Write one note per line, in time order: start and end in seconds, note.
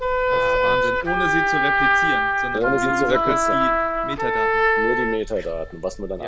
0.00 1.03 B4
1.05 2.61 G4
2.61 3.12 F4
3.12 4.16 E4
4.17 5.21 A4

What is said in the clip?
Ah, Wahnsinn. Ohne sie zu replizieren, sondern Ohne wie du gesagt hast, die Metadaten. Nur die Metadaten. Was man dann ja.